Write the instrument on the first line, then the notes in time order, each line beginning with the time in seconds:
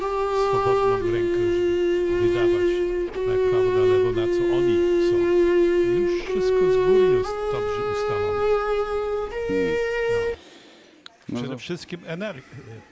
viola
0.00 G4
1.01 F4
3.15 F#4
4.13 F4
6.26 F#4
7.23 G#4
9.31 A#4